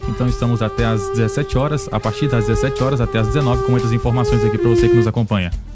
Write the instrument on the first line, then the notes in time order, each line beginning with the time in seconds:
viola
0.00 G4
2.00 G#4
3.04 G4
4.09 G#4
4.58 F4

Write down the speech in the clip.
Então estamos até às 17 horas, a partir das 17 horas até às 19 com muitas informações aqui para você que nos acompanha.